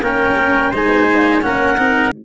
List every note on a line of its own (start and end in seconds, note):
0.00 0.71 A#3
0.00 0.73 C#4
0.00 0.70 A#4
0.00 0.73 G5
0.70 1.42 G#3
0.70 1.41 D#4
0.70 1.41 C5
0.70 1.42 G#5
1.41 1.78 A#3
1.41 1.77 C#4
1.41 2.11 A#4
1.41 2.11 F#5
1.77 2.11 C4
1.77 2.11 D#4